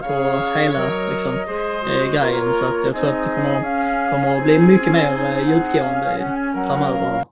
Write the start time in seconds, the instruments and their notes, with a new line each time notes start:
0.00 bassoon C#3, clarinet G#4, oboe C#5, flute F5
0.75 bassoon F#3, clarinet A#4, flute D#5
1.46 bassoon G#3, clarinet G#4, oboe C5
1.81 clarinet F#4
2.18 bassoon A#3, clarinet F4, oboe A#4, flute C#5
2.91 bassoon C4, clarinet D#4, oboe G#4, flute D#5
3.61 bassoon C#4, clarinet C#4, flute F5
4.34 bassoon C4, clarinet D#4, flute G#5
4.72 clarinet C#4
5.11 clarinet D#4
5.45 flute F#5
5.81 bassoon C#4, clarinet C#4, flute F5
6.17 flute F#5
6.34 flute G#5
6.53 bassoon F#3, oboe A#4, flute F#5
6.91 flute F5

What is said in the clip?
på hela liksom, eh, grejen. Så att jag tror att det kommer, kommer att bli mycket mer eh, djupgående framöver här.